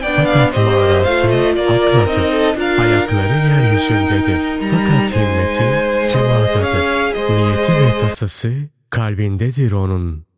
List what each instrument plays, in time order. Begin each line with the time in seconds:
0.00 cello B3, violin D5 G5
0.07 viola D4
0.25 violin F5
0.50 cello C4, viola G4, violin C5 D#5
0.77 cello A#3
1.03 cello A3, viola F4, violin F5
1.29 violin D#5
1.55 cello A#3, violin A#4 D5
2.04 cello C4, viola D#4, violin D#5
2.31 violin A4
2.55 cello D4, viola F4, violin A#4 F5
3.06 cello D#4, viola D#4, violin G5
4.60 cello G3, violin A#5
5.09 cello G#3, violin C5 G#5
6.12 viola G#4, violin D#5
6.60 cello C#4, violin C#5 F5
7.13 cello G#3, violin C5 D#5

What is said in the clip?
Fakat manası hakladır. Ayakları yeryüzündedir. Fakat himmeti semadadır. Niyeti ve tasası kalbindedir onun.